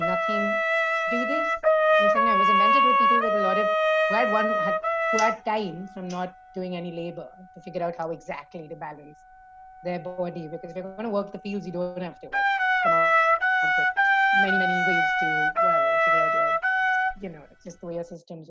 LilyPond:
\new Staff \with { instrumentName = "trumpet" } { \time 4/4 \tempo 4 = 112 e''2. dis''4 | cis''2 dis''2~ | dis''4 e''4 fis''2~ | fis''1~ |
fis''1~ | fis''2. g''8 fis''8 | e''4 fis''4 g''4 fis''4~ | fis''4 e''2 fis''4 | }